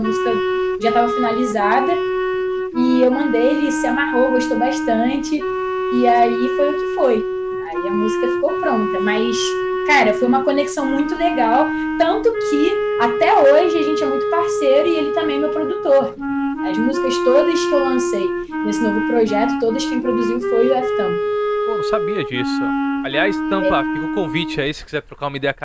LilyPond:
\new Staff \with { instrumentName = "clarinet" } { \time 4/4 \tempo 4 = 78 fis'4 gis'4 fis'4. e'8 | dis'2. fis'4~ | fis'2 f'4 fis'4~ | fis'2 dis'2 |
gis'1~ | gis'4 cis'8 dis'8 f'2 | dis'4 cis'8 dis'8 f'8 g'8 gis'4~ | gis'4 cis'4 dis'2 | }